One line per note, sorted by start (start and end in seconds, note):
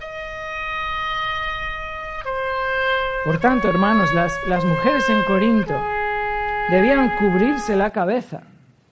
0.00 2.24 D#5
2.24 3.38 C5
3.40 4.53 C#5
4.54 5.66 C5
5.66 7.89 G#4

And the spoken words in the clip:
Por tanto, hermanos, las, las, mujeres en Corinto debían cubrirse la cabeza,